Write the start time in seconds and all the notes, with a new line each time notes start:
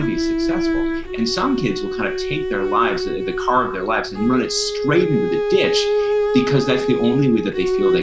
0.00 E4
1.05 F#4
4.14 G#4
7.52 F#4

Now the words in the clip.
to be successful. And some kids will kind of take their lives, the car of their lives, and run it straight into the ditch because that's the only way that they feel they